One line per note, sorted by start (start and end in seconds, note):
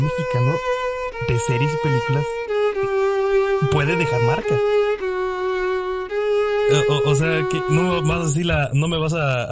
0.00 1.11 B4
1.11 2.47 A#4
2.47 2.74 G#4
2.74 3.85 G4
3.85 4.41 A#4
4.43 4.98 G#4
5.00 6.09 F#4
6.09 7.20 G#4
7.22 8.34 F#4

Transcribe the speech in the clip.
mexicano de series y películas puede dejar marca? O, o- sea, que no me vas a decir la, no me vas a,